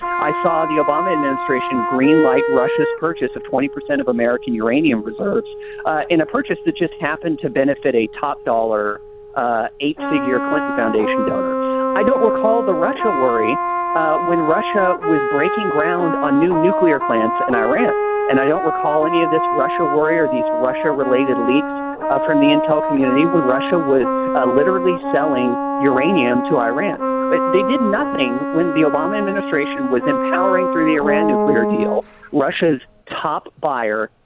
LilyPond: \new Staff \with { instrumentName = "trombone" } { \time 4/4 \tempo 4 = 60 f'2 ais'4 gis'4~ | gis'1~ | gis'2 cis'4 c'4~ | c'4 f'2 gis'4 |
cis'8 dis'8 f'8 g'16 gis'8. fis'8 f'4 | dis'4 cis'4 dis'4 cis'4 | c'4 cis'2 c'4 | cis'2 c'4 gis4 | }